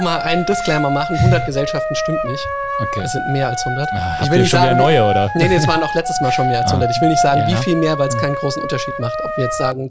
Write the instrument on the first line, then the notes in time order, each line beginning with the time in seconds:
flute
0.00 F5
1.52 D#5
2.25 C#5
2.99 F#5
4.50 F5
4.87 F#5
5.26 G#5
6.01 F#5
6.78 F5
7.51 C#5
9.00 D#5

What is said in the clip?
mal einen Disclaimer machen. 100 Gesellschaften stimmt nicht. Okay. Es sind mehr als 100. Ah, ich will nicht schon sagen, neue, oder? Nee, nee, es waren auch letztes Mal schon mehr als 100. Ah. Ich will nicht sagen, ja. wie viel mehr, weil es keinen großen Unterschied macht. Ob wir jetzt sagen